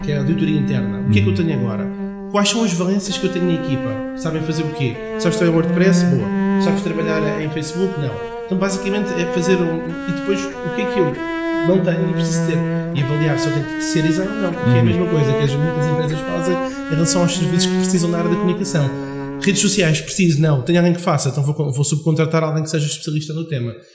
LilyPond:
\new Staff \with { instrumentName = "cello" } { \time 4/4 \tempo 4 = 97 g1~ | g4 c'2 ais4 | a4 f4 g4 gis4 | ais2 b2 |
cis'4 b4 e'4 e4~ | e4 e'4 dis'4 cis'8 b8 | a4 b4 c'4 cis'4 | fis4 gis4 cis2 | }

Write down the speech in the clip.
Que é a auditoria interna. O que é que eu tenho agora? Quais são as valências que eu tenho na equipa? Que sabem fazer o quê? Sabes trabalhar em WordPress? Boa. Sabes trabalhar em Facebook? Não. Então, basicamente, é fazer um... E depois, o que é que eu não tenho e preciso ter? E avaliar se eu tenho que terceirizar ou não. Que é a mesma coisa que as, muitas empresas fazem em relação aos serviços que precisam na área da comunicação. Redes sociais, preciso, não. Tenho alguém que faça, então vou, vou subcontratar alguém que seja especialista no tema.